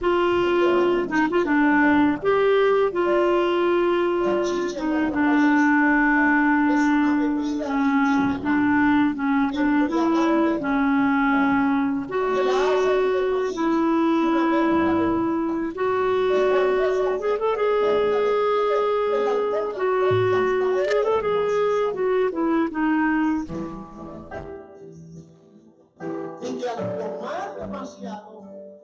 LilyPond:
\new Staff \with { instrumentName = "clarinet" } { \time 4/4 \tempo 4 = 82 f'4. dis'16 f'16 d'4 g'4 | f'2~ f'8 dis'8 d'4~ | d'2~ d'8 cis'4 d'8~ | d'8 cis'8 d'8 e'4 cis'4.~ |
cis'8 fis'2 e'4.~ | e'4. fis'2 gis'16 a'16 | gis'2. fis'4~ | fis'8 gis'16 a'16 gis'4 fis'8 e'8 dis'4 | }